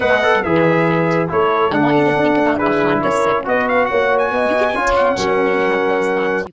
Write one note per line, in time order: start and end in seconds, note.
0.00 0.44 B3
0.00 0.22 B4
0.00 0.43 D#5
0.00 0.43 F#5
0.23 0.44 A4
0.43 1.30 E3
0.43 1.28 G#4
0.43 1.31 B4
0.43 1.29 E5
1.28 1.71 A3
1.28 1.71 E4
1.28 2.57 A4
1.28 1.73 C#5
1.71 2.15 D3
1.71 2.57 D4
1.71 2.58 F#5
2.17 3.03 D4
2.57 3.44 E4
2.57 3.00 G#4
2.57 3.01 B4
3.01 3.46 C#4
3.01 3.45 A#4
3.01 3.45 C#5
3.44 3.90 B3
3.44 4.73 F#4
3.44 3.88 B4
3.44 3.68 D#5
3.68 3.85 F5
3.85 4.30 A#3
3.85 4.31 C#5
3.85 4.18 F#5
4.18 4.93 G#5
4.30 4.73 B3
4.30 4.74 D#5
4.73 5.16 C#4
4.73 5.16 F4
4.73 5.18 C#5
4.95 6.46 F#5
5.16 6.46 F#3
5.16 6.45 C#4
5.16 6.47 A#4